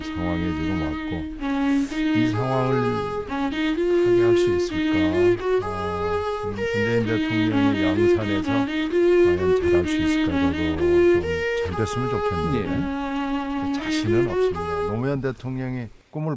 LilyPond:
\new Staff \with { instrumentName = "viola" } { \time 4/4 \tempo 4 = 128 dis'2. cis'4 | dis'4 gis'2 cis'8 dis'8 | f'2 dis'4 f'8 fis'8 | gis'2 ais'4 dis'4 |
cis'8 dis'8 f'8 dis'8 cis'8 dis'8 f'4 | fis'8 f'8 dis'4 cis'8 dis'8 f'4 | ais'4 gis'2 cis'4~ | cis'4. dis'8 f'8 fis'8 gis'4 | }